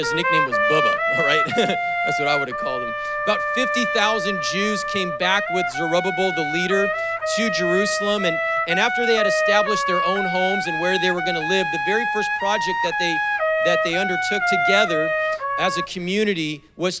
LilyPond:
\new Staff \with { instrumentName = "trumpet" } { \time 4/4 \tempo 4 = 121 ais'8 c''8 d''4 e''4 f''4~ | f''4 d''2.~ | d''2~ d''8 dis''8 f''8 fis''8~ | fis''4. dis''8 e''8 dis''4.~ |
dis''8 e''4 fis''4 dis''4 cis''8~ | cis''8 fis''4 gis''4 fis''8 gis''4~ | gis''4 ais''4 gis''4 dis''4 | fis''4 f''4 dis''4 cis''4 | }